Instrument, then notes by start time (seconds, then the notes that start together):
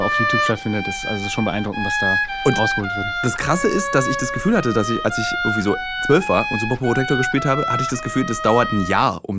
oboe
0.00 D5
0.54 G5
1.72 G#5
2.27 G5
2.82 F5
3.40 C#5
4.53 D#5
5.08 F5
5.64 F#5
6.19 G#5
6.83 F#5
7.35 E5
7.93 D#5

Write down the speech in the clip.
auf YouTube stattfindet, das ist also schon beeindruckend, was da Und- rausgeholt wird. Das Krasse ist, dass ich das Gefühl hatte, dass ich, als ich irgendwie so zwölf war und Super Protector gespielt habe, hatte ich das Gefühl, das dauert ein Jahr um